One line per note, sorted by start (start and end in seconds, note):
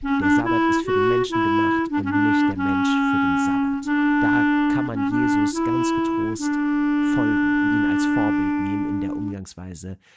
0.02 0.20 C#4
0.20 0.42 D4
0.43 0.84 E4
0.84 1.26 F#4
1.29 1.89 E4
1.89 2.00 D4
2.03 2.10 C#4
2.10 2.53 D4
2.55 3.83 C#4
3.83 4.90 D4
4.91 5.09 C#4
5.09 5.52 D4
5.52 6.37 E4
6.37 9.34 D4